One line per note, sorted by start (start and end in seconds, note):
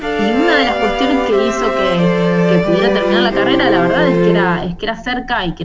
0.00 0.33 D4
0.00 0.66 A4
0.00 1.30 D5
0.00 1.32 F5
0.33 0.66 C4
0.66 1.34 B3
0.66 1.98 G4
1.30 1.96 C4
1.30 2.62 C5
1.30 1.97 E5
1.96 2.62 F3
1.96 2.64 A4
1.96 3.29 D5
2.62 3.28 G3
2.62 2.97 G4
2.62 3.30 B4
3.00 3.31 F4
3.30 3.93 C3
3.30 3.96 E4
3.30 3.94 G4
3.30 4.62 C5
3.93 4.59 F3
3.93 4.62 F4
3.93 4.60 A4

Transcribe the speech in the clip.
una de las cuestiones que hizo que, pudiera terminar la carrera, la verdad es que era, es que era cerca y que